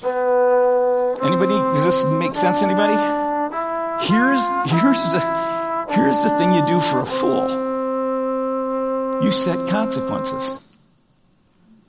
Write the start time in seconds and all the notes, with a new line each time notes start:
0.02 B3
1.18 C4
2.34 D4
3.51 E4
4.09 F4
4.71 E4
5.87 D4
7.08 C4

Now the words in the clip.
Anybody? Does this make sense? Anybody? Here's, here's the, here's the thing you do for a fool. You set consequences.